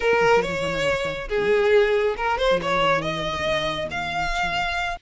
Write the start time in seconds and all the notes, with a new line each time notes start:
0.00 A#4
0.42 C#5
1.29 G#4
2.16 A#4
2.38 C5
2.62 C#5
3.01 D#5
3.91 F5